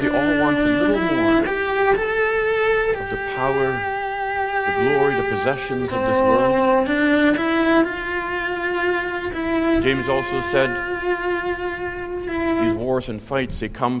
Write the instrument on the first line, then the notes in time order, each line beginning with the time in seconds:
cello
0.00 D4
0.93 E4
1.46 G4
1.95 A4
2.94 G4
5.90 C4
6.86 D4
7.36 E4
7.84 F4
9.33 E4
9.82 F4
12.28 E4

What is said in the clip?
they all want a little more of the power, the glory, the possessions of this world. James also said, These wars and fights, they come